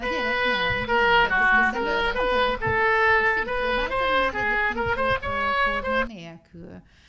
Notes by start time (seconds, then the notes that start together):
0.02 B4
0.87 A#4
1.29 F#4
1.74 A#4
2.14 B4
2.61 A4
3.46 B4
3.89 C5
4.32 G#4
4.75 A#4
4.96 C5
5.22 C#5
5.82 C5